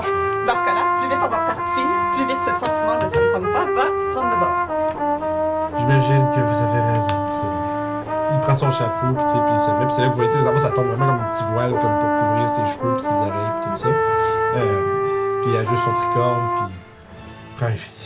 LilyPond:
\new Staff \with { instrumentName = "trombone" } { \time 4/4 \tempo 4 = 115 g'4 f'4. e'8 f'4~ | f'4 dis'4 ais'8 gis'8 g'4 | f'4 dis'8 d'8 dis'4 d'4~ | d'2.~ d'8 dis'8~ |
dis'8 e'4 d'2 a'8~ | a'8 g'8 f'8 e'4 d'4.~ | d'8 c'8 d'8 e'4 a'4. | g'2 f'2 | }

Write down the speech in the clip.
le choix. Dans ce cas-là, plus vite on va partir, plus vite ce sentiment de ça ne tente pas va prendre le bord. J'imagine que vous avez raison. c'est vrai. Il prend son chapeau, puis tu sais, puis il se met. Puis c'est là que vous voyez, les enfants, ça tombe vraiment comme un petit voile, comme pour couvrir ses cheveux, puis ses oreilles, puis tout ça. Euh, puis il ajuste son tricorne, puis quand il fait